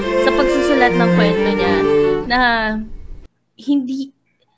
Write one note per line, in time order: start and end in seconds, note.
0.00 0.47 A3
0.00 1.11 F4
0.00 0.45 C5
0.00 0.67 C5
0.47 0.89 A#3
0.47 0.91 D5
0.67 1.12 A#4
0.89 1.34 F3
0.89 1.37 C5
1.11 1.34 D#4
1.11 1.57 A4
1.35 1.57 G3
1.35 2.25 D4
1.35 1.81 A#4
1.57 1.78 G2
1.57 2.02 G4
1.78 2.23 D3
1.78 2.26 A4
2.02 2.24 F#4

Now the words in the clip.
sa pagsusulat ng kwento niya na hindi